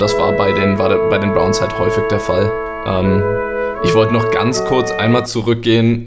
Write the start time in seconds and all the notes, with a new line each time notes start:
0.00 G#3 E4 B4 E5
0.76 A3 A4 C#5
2.98 G#3 B4
3.74 A3 A4 C#5
4.52 F#3 F#4 D#5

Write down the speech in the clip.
das war bei den, war bei den Browns halt häufig der Fall. Ähm, ich wollte noch ganz kurz einmal zurückgehen,